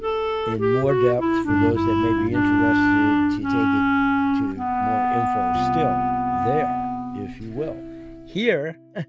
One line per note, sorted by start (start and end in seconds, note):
0.00 0.57 A4
0.58 0.85 G4
0.85 1.13 F#4
1.18 1.44 E4
1.44 1.72 D4
1.72 2.29 E4
2.30 3.40 D4
3.40 4.53 C#4
4.55 7.38 B3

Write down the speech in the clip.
in more depth for those that may be interested to take it to more info still there if you will. Here,